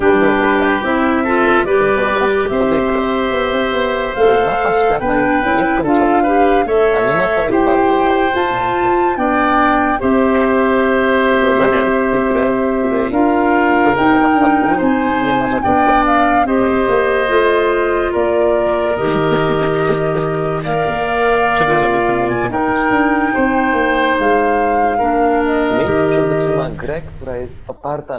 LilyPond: <<
  \new Staff \with { instrumentName = "flute" } { \time 4/4 \tempo 4 = 72 b'4 e''4 d''4 e''4~ | e''4 f''4 g''4 f''4 | e''4 g''4 a''4 g''4 | e''2.~ e''8. f''16~ |
f''8. g''4 gis''4 g''8 f''8 dis''16~ | dis''4.~ dis''16 d''4 dis''4~ dis''16~ | dis''8. f''2 gis''16 g''4~ | g''4 f''4. dis''4. | }
  \new Staff \with { instrumentName = "oboe" } { \time 4/4 g'4. a'8 b'4 c''4~ | c''2 b'4 a'8 b'8 | cis''4 c''2 d''4 | c''2.~ c''8. ais'16~ |
ais'4.~ ais'16 c''4 d''4 c''16~ | c''4.~ c''16 ais'2~ ais'16~ | ais'8. d''2~ d''16 ais'4 | c''2 ais'2 | }
  \new Staff \with { instrumentName = "clarinet" } { \time 4/4 d'4 e'8 f'8 g'2~ | g'4 a'4 d'8 e'8 f'8 g'8 | a'4 g'4 f'4 d'4 | g'2.~ g'8. f'16~ |
f'8. dis'2 d'4 g'16~ | g'8. f'2 g'4~ g'16~ | g'8. ais'4~ ais'16 f'4 dis'4~ | dis'2 d'4 g'4 | }
  \new Staff \with { instrumentName = "tuba" } { \time 4/4 g4 c'4 g4 c'4 | b16 c'16 b8 a4 b8 cis'8 d'4 | a4 e'4 f'4 b4 | c'2.~ c'8. d'16~ |
d'8. dis'8 d'8 c'4 b4 c'16~ | c'16 ais8 a4 ais4 dis4~ dis16~ | dis4 ais2 dis'8 d'8 | c'8 ais8 gis4 ais4 dis4 | }
>>